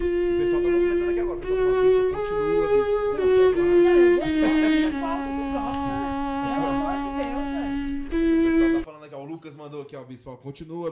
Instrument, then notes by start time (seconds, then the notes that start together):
viola
0.00 F4
1.43 F#4
2.13 G#4
3.18 F#4
3.55 F4
4.21 D#4
4.90 C#4
8.11 E4